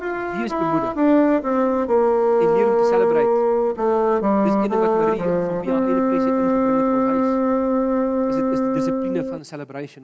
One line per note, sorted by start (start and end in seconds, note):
0.00 0.47 F4
0.49 0.95 E4
0.95 1.42 D4
1.42 1.87 C4
1.87 3.75 A#3
3.76 4.21 A3
4.21 4.67 G3
4.69 5.16 A3
5.17 5.63 F3
5.63 9.38 C4